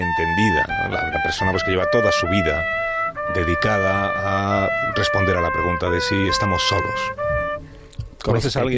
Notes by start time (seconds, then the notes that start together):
0.00 A5
0.68 G5
0.91 F#5
1.12 G5
1.37 A5
1.54 E5
1.80 D5
2.24 E5
3.15 D5
4.49 E5
4.93 D5
5.36 C5
5.85 B4
6.27 C5
7.17 D5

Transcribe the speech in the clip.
entendida, la, la persona pues que lleva toda su vida dedicada a responder a la pregunta de si estamos solos. ¿Conoces Pues a alguien?